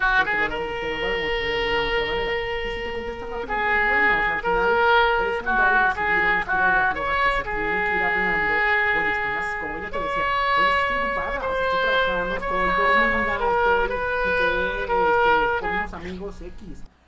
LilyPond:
\new Staff \with { instrumentName = "oboe" } { \time 4/4 \tempo 4 = 121 fis'8 gis'8 ais'2.~ | ais'2. gis'4~ | gis'4 ais'2 fis'4 | gis'4 fis'4 cis''4 gis'4~ |
gis'1 | cis''2. c''4~ | c''4 cis''2 ais'4 | b'2 ais'4. gis'8 | }